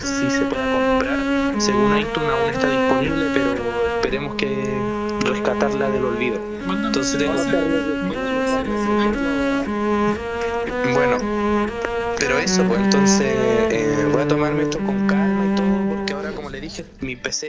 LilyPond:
\new Staff \with { instrumentName = "cello" } { \time 4/4 \tempo 4 = 118 cis'4 c'4 cis'4 gis4 | ais4 c'4 cis'4 ais4 | gis1~ | gis4 cis'2. |
c'4 gis4 cis'4 gis4 | ais4 b4 gis4 ais4 | b8 fis8 g4 a4 d4~ | d4 g2. | }